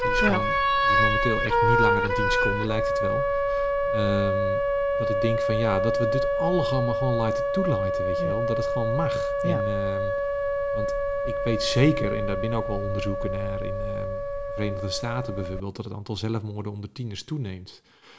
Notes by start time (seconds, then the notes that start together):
0.00 B4
0.32 C#5
1.49 A#4
2.08 B4
2.66 C#5